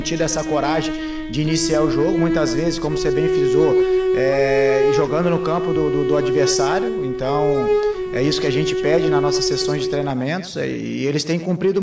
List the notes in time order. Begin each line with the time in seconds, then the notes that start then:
0.00 D#4
1.46 E4
2.88 F#4
4.32 G#4
5.05 F#4
7.23 G#4
7.93 F#4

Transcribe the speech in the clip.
tido essa coragem de iniciar o jogo, muitas vezes, como você bem frisou, é, jogando no campo do, do, do adversário. Então, é isso que a gente pede nas nossas sessões de treinamentos e eles têm cumprido